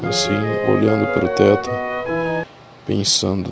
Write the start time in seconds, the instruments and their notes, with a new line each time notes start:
0.00 tuba F3, trombone G#4, horn C#5, trumpet F5
0.24 tuba F#3
0.43 tuba G#3, horn C5, trumpet D#5
0.82 tuba C#4, horn C#5, trumpet F5
1.06 tuba B3
1.23 tuba A#3, trombone F#4, trumpet F#5
1.64 tuba B3, horn B4, trumpet D#5
2.05 tuba E3, trombone E4, trumpet G#5
2.25 trombone D#4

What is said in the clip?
assim, olhando para o teto pensando,